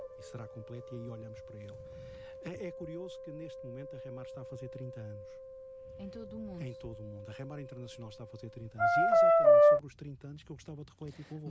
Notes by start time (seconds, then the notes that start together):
0.00 C5
8.78 F5
9.12 E5
9.45 D5